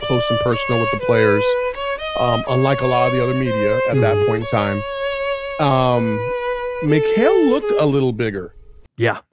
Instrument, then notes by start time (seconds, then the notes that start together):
violin
0.00 D5
0.52 C#5
0.99 B4
1.74 C#5
1.98 D#5
2.46 C#5
3.44 C5
3.92 G#4
4.41 C#5
5.90 B4
6.87 A4
7.60 G#4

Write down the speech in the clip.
close and personal with the players. Um, unlike a lot of the other media at that Mhm. point in time. Um Mikal looked a little bigger. yeah.